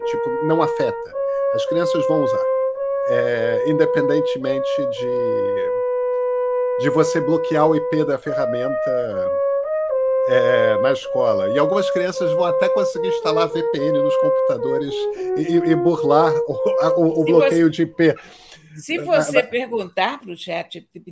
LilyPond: \new Staff \with { instrumentName = "horn" } { \time 4/4 \tempo 4 = 109 ais'2 cis''4 c''4~ | c''4 cis''4 b'2 | cis''4 b'2.~ | b'2. dis''4~ |
dis''8 cis''4 dis''8 c''2 | cis''2 c''4. ais'8 | a'8 ais'8 c''4. ais'8 gis'8 fis'8 | f'4 ais'4 c''4 ais'4 | }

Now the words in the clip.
Tipo, não afeta. As crianças vão usar, é, independentemente de de você bloquear o IP da ferramenta é, na escola. E algumas crianças vão até conseguir instalar VPN nos computadores e, e burlar o, o, o bloqueio você, de IP. Se você perguntar para o chat